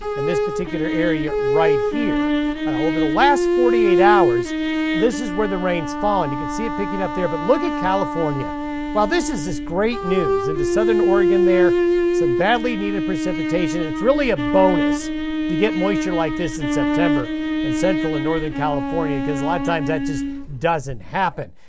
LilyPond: \new Staff \with { instrumentName = "viola" } { \time 4/4 \tempo 4 = 94 gis'4 dis'4 gis'4 d'4 | dis'4 f'2 dis'4 | d'1~ | d'2.~ d'8 g'8~ |
g'8 f'2. dis'8~ | dis'2~ dis'8 d'4 dis'8~ | dis'2 d'4 dis'4~ | dis'4 cis'2. | }